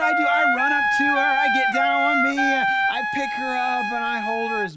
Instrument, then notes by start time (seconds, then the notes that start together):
trumpet
0.00 F5
0.57 G#5
1.16 G5
1.73 F5
2.36 G5
2.93 G#5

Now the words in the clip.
I do? I run up to her, I get down on me, I pick her up, and I hold her as